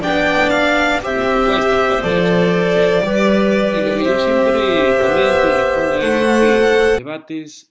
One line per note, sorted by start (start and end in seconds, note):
0.00 1.03 B3
0.00 1.01 D4
0.00 1.00 D5
0.00 0.49 G5
0.49 0.99 F5
1.02 2.03 C4
1.02 2.02 G4
1.02 3.04 C5
1.02 2.02 E5
2.02 3.00 F3
2.02 3.02 A4
2.02 4.02 D5
3.00 4.00 G3
3.00 6.03 G4
3.00 4.01 B4
4.00 5.00 C4
4.00 6.99 C5
4.00 6.00 E5
5.01 6.01 B3
6.00 6.99 A3
6.00 6.99 A4
6.00 6.99 F#5